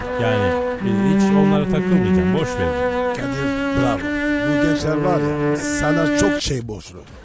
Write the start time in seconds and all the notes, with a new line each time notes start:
0.00 B3
0.80 G3
1.59 F#3
2.38 B3
3.19 C#4
4.00 D4
4.79 D3
5.60 D4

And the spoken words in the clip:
Yani e, hiç onlara takılmayacaksın boş vereceksin. Kadir bravo. Bu gençler var ya sana çok şey borçlu.